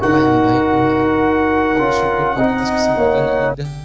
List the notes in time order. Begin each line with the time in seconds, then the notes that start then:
0.00 D#4 F#4 A#4 F#5
1.77 C#4 F4
2.36 C4 D#4 D#5
2.96 A#3 C#5